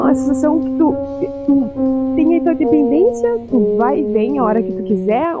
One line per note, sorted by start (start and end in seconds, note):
0.00 0.87 C4
0.89 1.75 C#4
1.75 2.61 C4
2.61 3.48 A#3
3.50 4.37 G#3
4.37 5.24 F#3